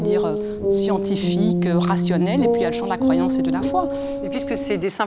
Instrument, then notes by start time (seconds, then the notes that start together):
tuba
0.00 G#3
0.62 G3
1.21 F3
2.39 A#3
2.99 C4
3.61 C#4